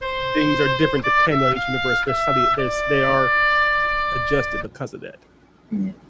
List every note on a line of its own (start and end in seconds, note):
0.01 1.02 C5
1.02 1.28 D5
1.31 1.54 E5
1.54 2.06 F5
2.07 2.57 E5
2.57 4.64 D5